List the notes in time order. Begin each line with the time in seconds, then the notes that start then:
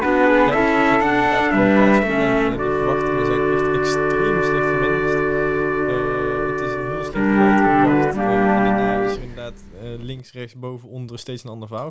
0.00 B3 D4 F#4 B4
0.26 G#4
0.51 C#4 E4 A4 E5
1.00 D4 F#5
1.51 G3 B4 E5
2.02 A3 C#4 A4
2.54 D3 F#4 D5
7.14 G3 D4 A#4
7.36 G4
7.62 D3 A4
7.86 F#4 B4
8.13 G3 A#3 D4 G4